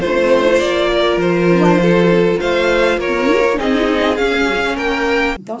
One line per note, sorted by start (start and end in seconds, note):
0.00 0.61 A3
0.00 3.56 F4
0.00 0.59 C5
0.00 0.90 C5
0.59 1.16 A#3
0.59 1.18 D5
0.92 1.81 A#4
1.16 2.35 F3
1.16 2.39 C5
1.82 2.40 A4
2.40 2.97 A3
2.40 2.98 C5
2.40 2.99 F5
2.97 3.57 A#3
2.97 3.58 A#4
2.97 3.59 C#5
3.56 4.19 C4
3.56 4.16 D#4
3.56 4.75 G#4
3.56 4.16 D#5
4.16 5.35 C#4
4.16 4.77 C#4
4.16 4.76 F5
4.75 5.37 A#3
4.75 5.34 A#4
4.75 5.37 G5